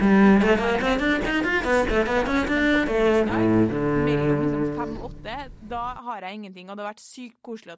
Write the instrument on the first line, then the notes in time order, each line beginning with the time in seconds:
cello
0.00 G3
0.41 A3
0.58 A#3
0.81 C4
0.99 D4
1.25 D#4
1.43 F4
1.64 B3
1.89 A3
2.06 B3
2.26 C#4
2.47 D4
2.86 A3
3.29 A2
3.69 D3